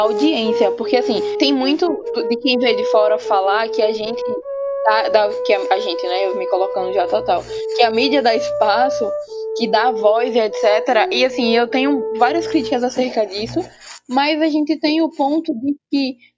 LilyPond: \new Staff \with { instrumentName = "horn" } { \time 4/4 \tempo 4 = 149 gis'4 ais'4 gis'2 | fis'8 gis'8 ais'4 b'2 | a'8 gis'8 a'4 b'4 cis''4~ | cis''4 b'2.~ |
b'2~ b'8 a'4.~ | a'8 d''2~ d''8 a'4~ | a'2 b'4 fis'4 | b'4 a'2. | }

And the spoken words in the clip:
audiência, porque assim, tem muito de quem vê de fora falar que a gente. Dá, que a, a gente, né? Eu me colocando já total. Que a mídia dá espaço que dá voz e etc. E assim, eu tenho várias críticas acerca disso, mas a gente tem o ponto de que